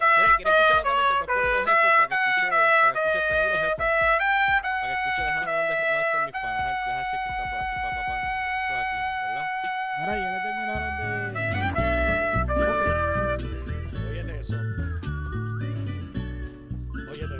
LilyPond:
\new Staff \with { instrumentName = "trumpet" } { \time 4/4 \tempo 4 = 143 e''4 dis''4 cis''4 b'4 | e''4 fis''4 e''4 dis''4~ | dis''4 e''4 g''4 fis''4~ | fis''4 e''2 fis''4~ |
fis''1~ | fis''1~ | fis''2. e''8 fis''16 g''16 | e''4.~ e''16 d''2~ d''16 | }